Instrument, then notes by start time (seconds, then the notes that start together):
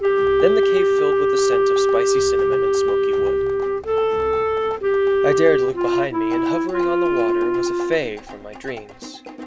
clarinet
0.00 G4
3.83 A4
4.80 G4
5.73 F4
6.10 E4
6.70 F4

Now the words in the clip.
Then the cave filled with the scent of spicy cinnamon and smoky wood. I dared look behind me, and hovering on the water was a Fey from my dreams.